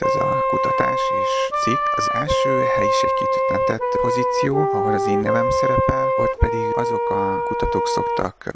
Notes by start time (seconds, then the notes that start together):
0.01 C5
1.50 D5
2.25 C5
3.78 B4
4.48 G4
5.23 C5
6.38 A#4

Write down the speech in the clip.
ez a kutatás és cikk. Az első hely is egy kitüntetett pozíció, ahol az én nevem szerepel, ott pedig azok a kutatók szoktak